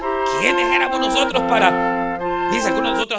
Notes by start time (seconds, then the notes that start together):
0.00 E4 G4 C5 A#5
0.44 F4 A5
0.86 C4 E4 G5
1.11 A#4
1.31 F3 C4 A4 F5
2.19 F4 C5 A5
2.60 C4 E4 G5
2.84 A#4